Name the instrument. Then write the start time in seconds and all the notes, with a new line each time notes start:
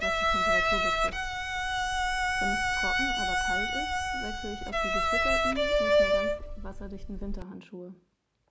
violin
0.00 E5
1.11 F#5
4.71 E5
5.55 D5